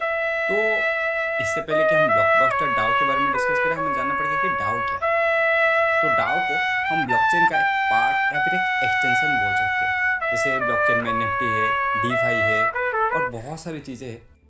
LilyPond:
\new Staff \with { instrumentName = "trumpet" } { \time 4/4 \tempo 4 = 144 e''1 | dis''4 e''4 cis''2 | b'4 cis''2. | e''2. fis''4~ |
fis''8 g''8 a''4 g''2 | fis''1~ | fis''8 e''4 d''4 cis''4.~ | cis''4 e''4. b'8 a'8 b'8 | }